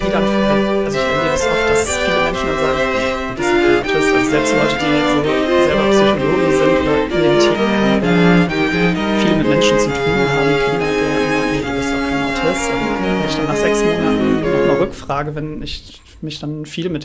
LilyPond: <<
  \new Staff \with { instrumentName = "violin" } { \time 4/4 \tempo 4 = 129 d''2 e''4 f''4 | g''4 e''2~ e''16 f''8.~ | f''16 g''4 f''2 dis''8.~ | dis''16 d''4 c''2 d''8.~ |
d''16 dis''4 f''4 g''4 dis''8.~ | dis''16 c''4 f''2 gis''8.~ | gis''4 f''2. | dis''2. cis''4 | }
  \new Staff \with { instrumentName = "violin" } { \time 4/4 b'2 c''2 | d''4 c''2~ c''16 ais'8 gis'16~ | gis'16 g'4 c''4 d''4 g'8 c''16~ | c''8. b'8 g'4. a'8 ais'8.~ |
ais'4~ ais'16 gis'4 g'8 gis'8 ais'8.~ | ais'16 gis'2.~ gis'8.~ | gis'2. ais'4~ | ais'4 gis'4. fis'8 f'4 | }
  \new Staff \with { instrumentName = "viola" } { \time 4/4 g'2. a'4 | g'2.~ g'16 f'8.~ | f'16 dis'2 d'4 dis'8 f'16~ | f'16 g'4 dis'2 f'8.~ |
f'16 ais8 c'8 d'4 dis'4.~ dis'16~ | dis'4~ dis'16 cis'2 dis'8.~ | dis'4 cis'2.~ | cis'2 c'4 gis4 | }
  \new Staff \with { instrumentName = "cello" } { \time 4/4 g2 c'8 b8 a4 | b4 c'2~ c'16 d'8.~ | d'16 dis'4 a4 b4 c'8.~ | c'16 g4 c'2 ais8 gis16~ |
gis16 g4 f4 dis8 f8 g8.~ | g16 gis4 cis4 cis'4 c'8.~ | c'4 cis'4. c'8 ais8 gis8 | fis8 dis8 gis4 gis,4 cis4 | }
>>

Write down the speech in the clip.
die dann, wenn, also ich erlebe es oft, dass viele Menschen dann sagen, nee, du bist doch kein Autist. Also selbst mhm. Leute, die so selber Psychologen sind oder in dem Thema, ja, oder viel mit Menschen zu tun haben, Kindergärtner, nee, du bist doch kein Autist. Und wenn ich dann nach sechs Monaten nochmal rückfrage, wenn ich mich dann viel mit